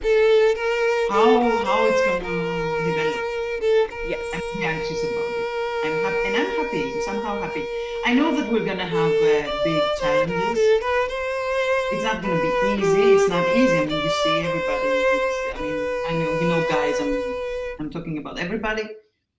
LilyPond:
\new Staff \with { instrumentName = "violin" } { \time 4/4 \tempo 4 = 108 a'4 ais'4 a'8 ais'8 c''4 | ais'2~ ais'8 a'8 ais'4~ | ais'1~ | ais'1 |
a'4 d''4 c''8 ais'8 a'8 b'8 | c''2 b'4 g'4 | c''4 d''4 c''2 | b'1 | }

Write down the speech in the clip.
how how it's gonna develop. Yes, I'm very anxious about it. I'm happy, and I'm happy. I'm somehow happy. I know that we're gonna have uh, big challenges. It's not gonna be easy. It's not easy. I mean, you see, everybody is. I mean, I know you know, guys. I mean, I'm talking about everybody,